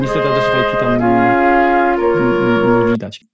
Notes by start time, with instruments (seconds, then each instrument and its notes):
0.00 bassoon G#3, clarinet G#4, oboe C5, flute D#5
0.99 bassoon C#4, clarinet F4, oboe G#4, flute F5
1.97 bassoon A#3, oboe A#4, flute C#5